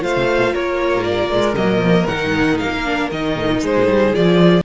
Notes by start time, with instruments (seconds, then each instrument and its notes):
0.00 cello A3, viola F4, violin C5 F5
0.53 cello A#3, violin A#4 C#5
1.03 violin D5
1.30 cello G#3
1.55 cello F#3, viola A#3, violin D#5
1.78 cello F3
2.06 cello D#3, viola D#4, violin F#5
2.58 cello A#3, violin F5
2.84 viola D4
3.11 cello D#3, viola D#4, violin D#5
3.61 cello G#3, violin G#4 C5
3.86 cello G3
4.13 cello F3, viola F4, violin D5